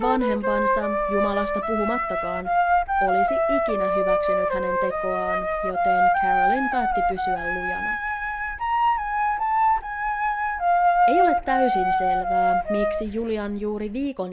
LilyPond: \new Staff \with { instrumentName = "flute" } { \time 4/4 \tempo 4 = 147 a'8 b'8 c''4 d''2 | e''2 f''4 g''8 f''8 | e''4 d''2 c''4 | dis''2 f''4 g''4 |
gis''8 fis''8 f''8 fis''8 gis''2~ | gis''4 ais''4 gis''4 a''4 | gis''2 f''2 | fis''2 f''4 dis''4 | }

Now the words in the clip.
vanhempansa, Jumalasta puhumattakaan, olisi ikinä hyväksynyt hänen tekoaan, joten Carolyn päätti pysyä lujana. Ei ole täysin selvää, miksi Julian juuri viikon